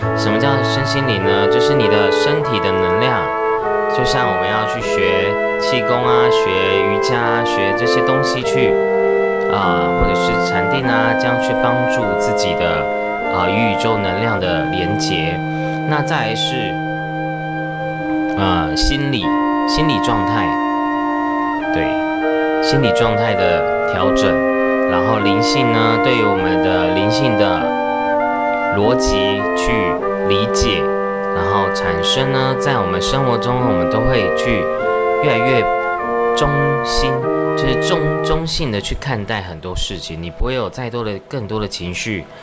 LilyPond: <<
  \new Staff \with { instrumentName = "trumpet" } { \time 4/4 \tempo 4 = 50 a'4. b'8 cis''4 dis''4 | e''4 c''4 d''4 e''4 | f''4 g''4 f''2 | g''1 |
ais''2 g''4 f''4 | dis''4 f''4 g''4. f''8 | dis''4 d''2. | dis''4 f''4 d''4 dis''4 | }
  \new Staff \with { instrumentName = "horn" } { \time 4/4 e'4 fis'8 gis'8 a'2 | b'4 a'8 g'8 f'4 g'4 | a'4 c''2 ais'4~ | ais'1~ |
ais'2~ ais'8 dis''8 d''4 | c''4 ais'4. c''8 d''4 | g'8 a'8 b'2. | c''2 ais'2 | }
  \new Staff \with { instrumentName = "trombone" } { \time 4/4 cis'4 d'4 e'4 fis'4 | e'2 d'8 c'8 ais4 | c'8. d'16 dis'2 d'4 | dis'1 |
f'2 dis'8 ais'4 gis'8 | g'4 f'4 dis'4 d'4 | dis'8 f'8 g'2.~ | g'4 f'2 g'4 | }
  \new Staff \with { instrumentName = "tuba" } { \time 4/4 a,4 a2 gis8 fis8 | gis4 a4 ais8 a8 g4 | f4 c'4 gis4 ais4 | dis2. dis'4 |
d'2 dis'4 ais4 | c'4 d'4 dis'4 b4 | c'4 g2. | c'8 ais8 a4 ais4 dis4 | }
>>